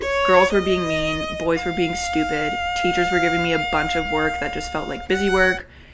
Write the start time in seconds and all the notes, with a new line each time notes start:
0.02 C#5
0.50 D#5
1.55 F5
5.08 F#5